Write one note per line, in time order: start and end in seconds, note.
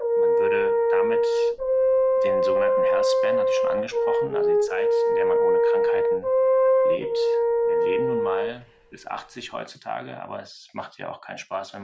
0.00 1.56 A#4
1.58 3.92 C5
3.92 4.29 A#4
4.29 4.67 G#4
4.67 6.22 A#4
6.22 7.00 C5
7.00 8.56 A#4